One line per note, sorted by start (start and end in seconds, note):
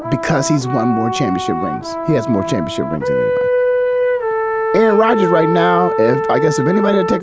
0.00 0.60 E4
0.61 1.81 F#4
1.81 3.01 E4
3.01 4.20 B4
4.20 7.20 A4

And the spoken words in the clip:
because he's won more championship rings. He has more championship rings than anybody. Aaron Rodgers right now, if I guess if anybody had to take